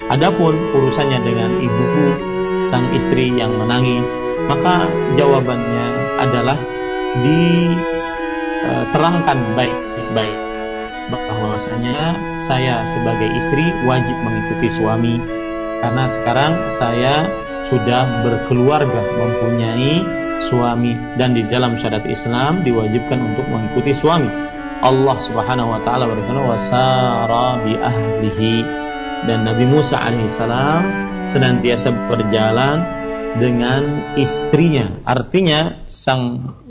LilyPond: <<
  \new Staff \with { instrumentName = "violin" } { \time 4/4 \tempo 4 = 55 cis''2. b'4~ | b'4 e''4 fis''4 gis''4~ | gis''4 fis''2 gis''4~ | gis''2 e''2 |
fis''4 d''4 e''4 fis''4~ | fis''1 | e''2 fis''2 | g''8 fis''8 e''2 fis''4 | }
  \new Staff \with { instrumentName = "violin" } { \time 4/4 a'4. b'8 ais'4 fis'4 | gis'4 cis''4 b'2 | cis''2 b'2~ | b'2 cis''2~ |
cis''4 b'4. a'4.~ | a'2. b'4~ | b'4 a'2 b'4~ | b'2 a'2 | }
  \new Staff \with { instrumentName = "viola" } { \time 4/4 e'4 fis'8 gis'8 fis'8 e'8 dis'4 | e'8 fis'8 gis'4 fis'4 e'4~ | e'2 dis'4 e'4~ | e'1 |
cis'4 fis'4 e'4 d'4~ | d'1~ | d'4 cis'4 d'2~ | d'2 cis'4 a4 | }
  \new Staff \with { instrumentName = "cello" } { \time 4/4 a8 gis8 fis8 f8 fis4 b,4 | e4 cis'4 dis'4 e'8 dis'8 | cis'8 b8 a4 b4 e4~ | e2 a2 |
ais4 b4 cis'4 d'4~ | d'4 d4 d'8 cis'8 b8 a8 | g4 a4 d'8 cis'8 b8 a8 | g8 fis8 g4 a4 d4 | }
>>